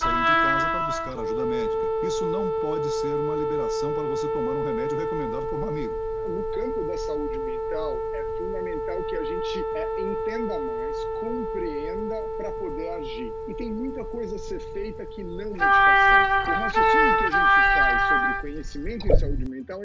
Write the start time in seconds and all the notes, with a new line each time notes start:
0.01 E4
1.14 A4
15.58 G4
16.74 A4
17.31 G4